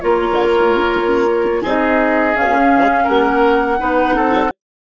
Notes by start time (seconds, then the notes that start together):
0.00 A#3 F4 A#4 C#5
1.62 C4 D#4 G#4 D#5
2.34 C#4 F5
3.04 A#3 A#4 F#5
3.78 B3 D#4 B4
4.15 C4 A4